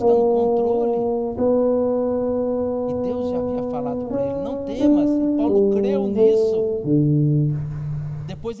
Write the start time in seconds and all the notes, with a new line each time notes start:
0.00 A#3
1.37 B3
4.10 C#4
4.80 D4
5.48 G3
6.15 A3
6.83 D3